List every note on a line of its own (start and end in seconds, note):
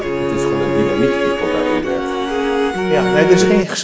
0.00 0.93 C#3
0.00 1.37 F4
0.00 1.83 G#4
0.00 1.82 C#5
0.93 1.38 C#4
1.39 1.83 B3
1.39 1.84 D#4
1.83 2.73 A#3
1.83 2.73 C#4
1.83 2.28 F#4
1.83 3.63 F#5
2.28 2.74 G#4
2.73 3.63 F#3
2.73 3.63 F#4
2.73 3.63 A#4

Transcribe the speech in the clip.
Het is gewoon een dynamiek die op elkaar inwerkt. Ja, nee, er is geen,